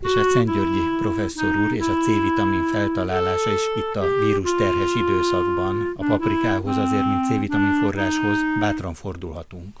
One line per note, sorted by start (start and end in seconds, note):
0.02 0.44 F#4
0.44 1.32 E4
1.35 1.77 D#4
1.77 3.09 E4
3.09 3.97 A4
3.98 4.42 G4
4.42 5.96 F4
5.98 6.18 D4
6.18 6.62 E4
6.62 7.47 C4
7.47 7.91 D4
7.94 8.80 D#4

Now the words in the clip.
És hát Szent Györgyi professzor úr és a C-vitamin feltalálása is itt a vírus terhes időszakban a paprikához azért, mint C-vitamin forráshoz bátran fordulhatunk.